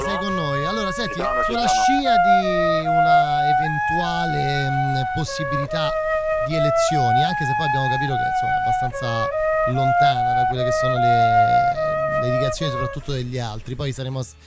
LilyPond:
\new Staff \with { instrumentName = "flute" } { \time 4/4 \tempo 4 = 148 cis''2. dis''8. f''16 | fis''4 f''4 dis''4 f''4 | fis''4 gis''4 fis''2~ | fis''4 cis''4 dis''2 |
e''4 fis''4 gis''2 | fis''2 cis''4 dis''4 | f''4 fis''4 dis''4 f''4~ | f''4 dis''2 cis''4 | }